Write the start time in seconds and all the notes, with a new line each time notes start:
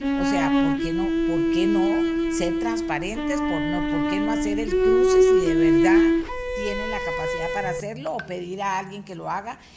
0.00 C#4
0.78 E4
3.15 D4
4.67 F#4
5.45 E4
6.27 B4